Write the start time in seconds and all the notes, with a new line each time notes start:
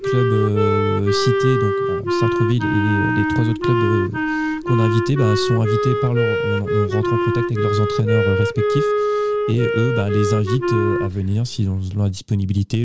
0.00 G4
0.52 A4
1.04 G4
2.03 F4
2.57 D#4
3.58 F4
4.10 D#4
4.63 F4
5.12 F#4
5.60 G#4
6.12 A#4
6.64 G#4
6.88 F#4
7.01 F4
7.52 G#4
8.04 A#4
8.54 G#4
9.54 A#4
10.05 G#4
10.44 F#4
10.58 F4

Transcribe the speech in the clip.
clubs euh, cités, donc bah, Sartreville et euh, les trois autres clubs euh, qu'on a invités, bah, sont invités par leur. On, rentre en contact avec leurs entraîneurs euh, respectifs. Et eux, bah, les invitent euh, à venir, s'ils ont la disponibilité,